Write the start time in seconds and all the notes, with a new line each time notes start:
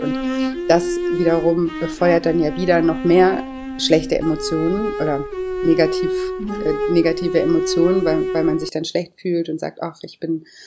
0.00 C4
0.54 F4
1.67 D#4
1.99 C#4
2.21 C4
4.21 G#4
5.31 F#4
6.48 G#4
7.03 F#4